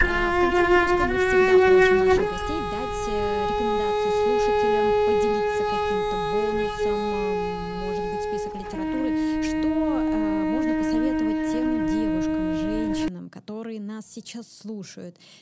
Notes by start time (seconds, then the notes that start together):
0.01 F4
1.08 F#4
2.19 G#4
8.73 D#4